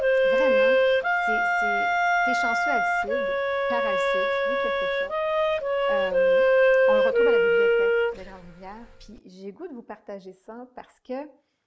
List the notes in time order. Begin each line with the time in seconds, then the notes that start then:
0.00 C5
1.03 F5
3.07 C#5
5.08 D#5
5.60 C#5
6.11 C5
7.12 A#4